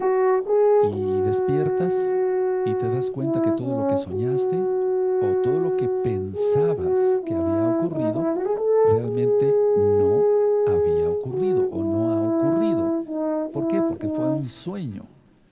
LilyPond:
\new Staff \with { instrumentName = "horn" } { \time 4/4 \tempo 4 = 133 fis'4 gis'4 fis'2~ | fis'2. e'4 | cis'4 fis'2.~ | fis'2 gis'4 fis'4 |
e'4. dis'8 e'8 fis'16 gis'16 a'4 | gis'1~ | gis'4 fis'4 e'2~ | e'4 dis'4 e'4 dis'4 | }